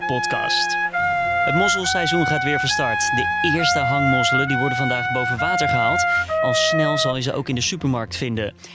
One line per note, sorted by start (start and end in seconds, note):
0.00 0.90 G#5
0.92 1.82 F5
1.82 2.68 F#5
2.68 3.57 G#5
3.58 4.47 F5
4.47 5.36 F#5
5.38 6.27 F5
6.28 7.17 D#5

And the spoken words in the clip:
podcast. Het mosselseizoen gaat weer van start. De eerste hangmosselen die worden vandaag boven water gehaald. Al snel zal je ze ook in de supermarkt vinden.